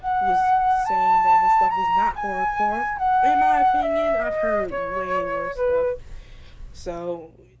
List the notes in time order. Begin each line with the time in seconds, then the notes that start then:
0.00 F#5
0.84 A5
1.69 A#5
2.15 G#5
2.97 F#5
3.81 E5
4.24 D#5
4.70 C#5
5.55 B4